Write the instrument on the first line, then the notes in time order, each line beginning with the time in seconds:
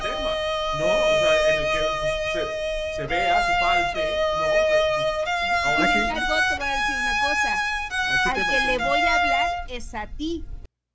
violin
0.00 D#5
3.09 F5
3.94 D#5
5.25 F5
6.15 F#5
6.60 G#5
7.90 F#5
8.34 G#5
8.78 F5